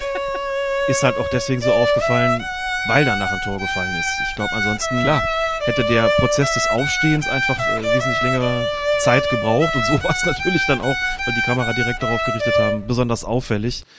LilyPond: \new Staff \with { instrumentName = "violin" } { \time 4/4 \tempo 4 = 150 cis''1 | d''4 e''4 fis''2~ | fis''4 g''2 fis''4 | e''2 d''2 |
e''4 fis''4 g''4 e''8 d''8 | e''4 d''2. | e''4 fis''4 g''4 fis''4 | g''4 fis''4 e''4 d''4 | }